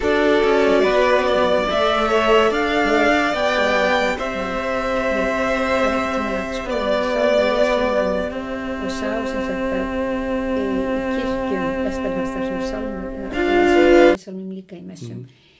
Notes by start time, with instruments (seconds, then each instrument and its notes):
0.00 cello D4, viola F#4, violin A4 D5
0.43 cello C#4
0.83 cello B3, violin B4
1.27 violin D5
1.69 cello A3, viola A4, violin E5
2.08 violin C#5
2.48 cello D4, violin D5 F5
3.33 cello B3, viola G4, violin G5
4.17 cello C4, violin C5 E5
6.64 cello B3, violin D5
8.31 cello C4, violin C5 E5
13.32 cello D4, viola F4, violin F5
13.74 violin B4